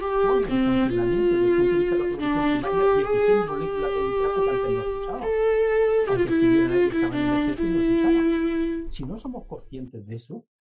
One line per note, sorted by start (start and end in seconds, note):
0.00 0.43 G4
0.49 0.89 C4
0.89 2.18 F4
2.19 2.62 D4
2.63 3.04 G4
3.04 3.47 G#4
3.47 5.20 G4
5.22 6.07 A4
6.07 6.16 G4
6.16 6.26 F4
6.28 6.69 E4
6.69 6.91 F4
6.92 7.11 E4
7.11 7.55 D4
7.57 8.87 E4